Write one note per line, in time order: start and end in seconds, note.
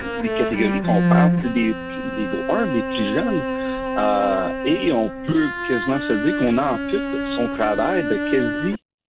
0.00 0.24 A#3
0.24 0.52 A3
0.54 0.82 G3
0.82 1.38 F3
1.43 5.35 C4
5.35 5.90 F4
5.90 6.47 D4
6.49 7.59 C#4
7.59 8.72 D4